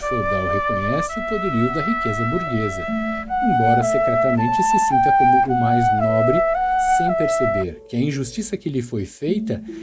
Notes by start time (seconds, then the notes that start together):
0.00 D5
1.08 E5
3.27 F#5
3.81 E5
4.37 A5
4.91 G5
5.47 F#5
6.00 E5
6.54 F#5
7.08 E5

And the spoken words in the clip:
feudal reconhece o poderio da riqueza burguesa, embora secretamente se sinta como o mais nobre, sem perceber que a injustiça que lhe foi feita